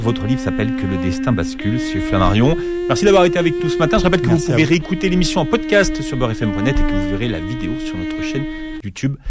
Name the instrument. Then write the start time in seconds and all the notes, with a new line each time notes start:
viola
0.02 C4
1.59 D#4
2.37 F4
4.81 D#4
6.40 D4
7.22 D#4